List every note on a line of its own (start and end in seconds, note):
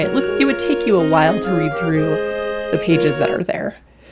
0.00 0.25 F#3
0.00 0.47 F#4
0.00 1.20 A#4
0.00 0.96 C#5
0.27 0.48 G#3
0.47 0.96 A#3
0.47 0.95 F4
0.96 1.45 C4
0.96 1.44 D#4
0.96 1.43 D#5
1.21 1.69 G#4
1.43 1.94 C#4
1.43 1.70 F4
1.43 1.91 F5
1.70 1.94 G4
1.70 1.92 A#4
1.92 2.90 G#3
1.92 2.91 G#4
1.92 2.86 C5
1.92 2.91 D#5
2.86 3.38 A#3
2.86 3.14 F4
2.86 3.34 A#4
2.86 3.38 C#5
3.14 3.38 F#4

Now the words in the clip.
It looks it would take you a while to read through the pages that are there.